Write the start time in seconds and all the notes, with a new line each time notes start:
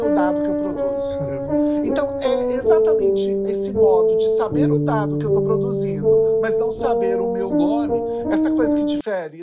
0.01 D4
0.74 C#4
1.48 D4
1.89 C#4
2.24 B3
2.64 A3
2.99 G3
3.74 A3
4.51 D3
5.25 G3
6.02 A3
6.78 A#3
7.50 D4
7.88 A#3
8.24 D#4
8.62 D4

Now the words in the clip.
o dado que eu produzo. Caramba. Então, é exatamente esse modo de saber o dado que eu estou produzindo, mas não saber o meu nome, essa coisa que difere,